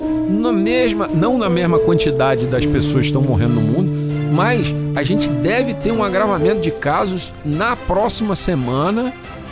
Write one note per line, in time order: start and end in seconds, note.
0.00 0.42 D#4
0.42 1.06 E4
1.06 1.22 D#4
1.22 1.44 C#4
1.44 1.66 B3
1.68 2.54 A3
2.55 5.09 D3
5.09 5.52 D4
5.57 5.95 C#4
5.95 6.37 B3
6.38 6.80 A3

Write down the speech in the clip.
na mesma, não na mesma quantidade das pessoas que estão morrendo no mundo, mas a gente deve ter um agravamento de casos na próxima semana